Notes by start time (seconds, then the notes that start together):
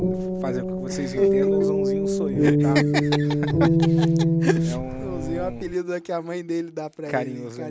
0.00 F#3
1.15 G3
2.35 D3
3.52 E3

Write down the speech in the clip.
fazer com que vocês entendam, o Zãozinho sou eu, tá? É um Zãozinho é o apelido que a mãe dele dá pra carinhoso, ele, da